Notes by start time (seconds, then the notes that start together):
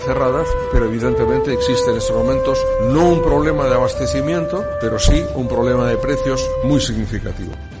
0.00 B4
1.01 A4
1.48 B4
1.97 C5
2.95 B4
3.44 C5
3.92 D5
5.42 C5